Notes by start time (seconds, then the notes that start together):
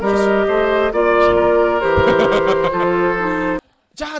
0.00 G3 G4 A#4 D#5
0.47 A3 C5
0.92 A#3 F4 D5
1.35 A#4
1.80 E3 G4 C5
2.69 F3 F4 A4
3.18 D#4